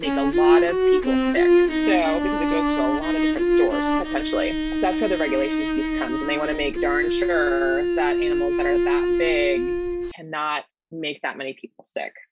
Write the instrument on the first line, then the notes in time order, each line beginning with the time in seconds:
viola
0.03 C#4
0.32 F4
0.68 F#4
1.03 C4
1.35 F4
1.68 D#4
2.03 D4
3.02 D#4
3.37 F4
3.70 D4
4.04 D#4
6.74 F4